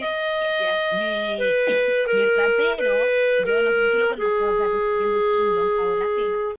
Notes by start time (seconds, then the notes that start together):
0.01 D#5
1.38 B4
2.06 A#4
2.77 B4
3.45 A#4
4.17 G#4